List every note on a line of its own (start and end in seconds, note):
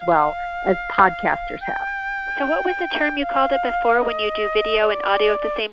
0.00 1.60 F5
1.60 3.20 G5
3.20 3.99 F5
3.99 4.79 D#5
4.80 5.60 D5